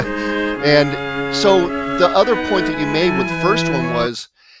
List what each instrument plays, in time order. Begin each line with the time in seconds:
0.00 cello G#3 D#4, trumpet G#4, oboe C5
0.56 cello C#3 C#4, oboe F5
1.67 cello C#4, oboe E5
2.17 cello B3 D#4, trumpet B4, oboe F#5
2.46 cello A3
2.71 cello G#3 E4, oboe G#5
3.00 cello F#3, trumpet A4
3.27 cello E3, trumpet B4
3.81 trumpet C#5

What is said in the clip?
and so, the other point that you made with first one was,